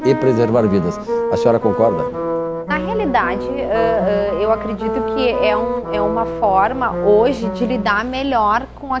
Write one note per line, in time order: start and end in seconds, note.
0.00 0.53 D#4
0.53 1.05 G#3
1.05 1.59 A#3
1.60 2.11 B3
2.11 2.64 E3
2.66 3.17 F#3
3.17 3.70 B2
3.72 3.98 E3
3.98 4.24 F#3
4.25 4.78 G#3
4.78 5.30 A3
5.30 5.82 B3
5.82 6.88 E3
6.89 7.40 F3
7.40 7.93 F#3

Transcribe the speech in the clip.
e preservar vidas. A senhora concorda? Na realidade, eu acredito que é, um, é uma forma hoje de lidar melhor com a